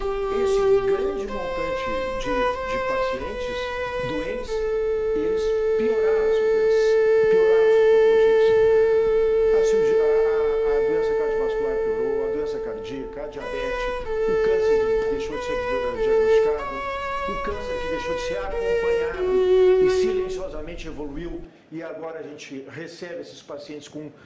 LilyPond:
\new Staff \with { instrumentName = "viola" } { \time 4/4 \tempo 4 = 94 g'2 c''4. b'8 | c''4 b'2 a'4~ | a'1~ | a'1~ |
a'1~ | a'4 b'4 a'2 | b'4 a'4 cis''4. b'8~ | b'4 ais'4 fis'2 | }